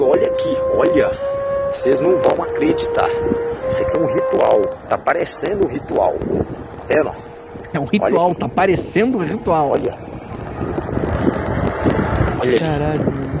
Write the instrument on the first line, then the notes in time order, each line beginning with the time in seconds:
horn
0.00 C5
1.16 C#5
1.79 C5
2.41 A#4
3.59 C5
4.79 A#4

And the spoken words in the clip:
Olha aqui, olha. Vocês não vão acreditar. Isso aqui é um ritual. Tá parecendo um ritual. Tá vendo? É um ritual, tá parecendo um ritual. Olha. Olha. Caralho.